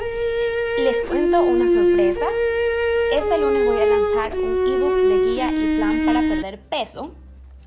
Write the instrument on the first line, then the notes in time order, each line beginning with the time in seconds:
viola
0.00 A#4
1.09 F4
2.15 A#4
3.18 G#4
4.32 F#4
5.36 D#4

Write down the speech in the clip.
Les cuento una sorpresa. Este lunes voy a lanzar un ebook de guía y plan para perder peso.